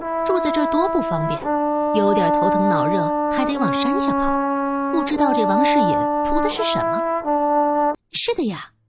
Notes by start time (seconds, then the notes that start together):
0.00 E4
1.43 D4
3.54 C#4
5.13 D4
6.57 E4
7.24 D4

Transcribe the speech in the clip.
住在这儿多不方便，有点头疼脑热还得往山下跑，不知道这王世隐图的是什么。是的呀，